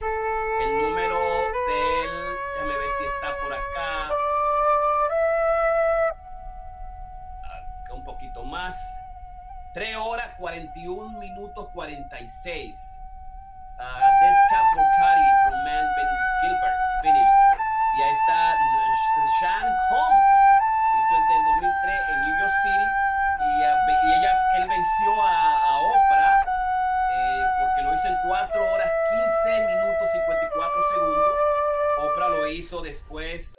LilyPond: \new Staff \with { instrumentName = "flute" } { \time 4/4 \tempo 4 = 59 a'4. b'8 cis''2 | d''4 e''4 fis''2~ | fis''1~ | fis''4.~ fis''16 g''8 a''16 g''8. fis''8.~ |
fis''8. g''8 a''2 fis''8 g''16~ | g''16 a''4 g''4.~ g''16 fis''4~ | fis''16 a''4~ a''16 g''8 fis''2 | e''2 d''2 | }